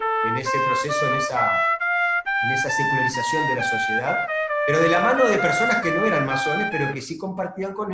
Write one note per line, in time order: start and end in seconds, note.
0.00 0.44 A4
0.45 0.88 C5
0.88 1.32 D5
1.35 1.79 E5
1.79 2.24 F5
2.25 2.68 G5
2.68 3.12 A5
3.13 3.57 A#5
3.57 4.02 G5
4.06 4.27 F5
4.27 4.48 D#5
4.48 5.15 D5
5.15 5.38 D#5
5.38 5.82 F5
5.82 6.27 D5
6.29 6.71 G5
6.71 6.93 G#5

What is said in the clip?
en ese proceso, en esa, en esa secularización de la sociedad, pero de la mano de personas que no eran masones, pero que sí compartían con